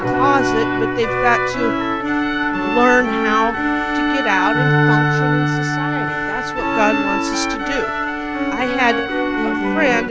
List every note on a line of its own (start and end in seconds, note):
0.00 1.03 B2
0.00 1.02 D4
0.00 1.00 F#4
0.00 1.02 B4
1.00 1.51 B3
1.00 1.53 F#4
1.00 1.76 B4
1.00 1.52 D5
1.51 2.01 C#4
1.51 1.99 E4
1.51 2.03 E5
1.78 8.58 A4
1.99 3.00 D4
1.99 2.52 D4
2.06 2.53 F#5
2.52 3.02 F#3
2.52 3.03 A5
3.02 3.52 A3
3.02 3.53 C#4
3.02 3.53 G5
3.53 4.54 D4
3.53 6.57 D4
3.53 6.55 F#5
4.54 6.06 D3
6.07 6.58 D4
6.55 7.60 C#4
6.55 6.81 E4
6.55 7.30 A5
6.81 7.07 D4
7.08 7.58 E4
7.32 7.57 G5
7.58 8.59 D4
7.58 8.33 D4
7.58 7.81 F#5
7.81 8.06 E5
8.06 10.07 F#5
8.33 8.58 C#4
8.58 8.83 B3
8.58 9.07 C#4
8.58 9.08 C#5
8.83 9.08 A#3
9.07 9.33 B3
9.07 10.08 D4
9.07 9.59 F#4
9.36 9.57 A3
9.57 9.83 G3
9.57 10.09 B4
9.87 10.09 F#3